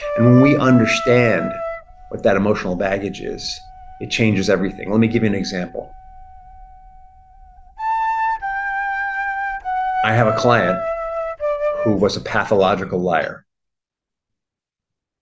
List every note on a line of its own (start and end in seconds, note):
0.00 0.60 D5
0.61 1.80 E5
1.80 7.77 F#5
7.77 8.37 A5
8.41 9.61 G5
9.62 10.17 F#5
10.17 11.37 E5
11.39 11.99 D5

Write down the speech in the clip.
And when we understand what that emotional baggage is, it changes everything. Let me give you an example. I have a client who was a pathological liar.